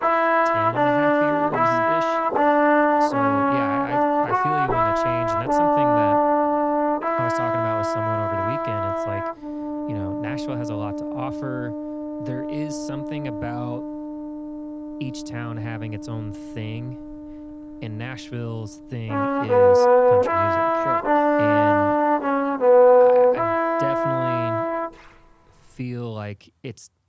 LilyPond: \new Staff \with { instrumentName = "trombone" } { \time 4/4 \tempo 4 = 77 e'4 d'4 e'4 d'4 | cis'4 d'8 fis'8 e'4 d'4~ | d'4 e'2. | d'1~ |
d'1~ | d'1~ | d'8 cis'8 b4 e'4 d'4~ | d'8 cis'8 b4 e'2 | }